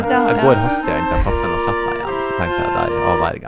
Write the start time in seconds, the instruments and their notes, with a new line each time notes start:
0.00 bassoon A#3, clarinet D4, oboe A#4, flute F5
0.40 bassoon D#4, clarinet D#4, flute G5
0.64 bassoon D4
0.81 bassoon C4, oboe C5, flute A5
1.24 bassoon A#3, clarinet F4, oboe D5, flute A#5
2.02 clarinet G4, oboe C5
2.08 bassoon E4
2.45 bassoon F4, clarinet F4, flute A5
2.86 bassoon A#3, oboe D5, flute A#5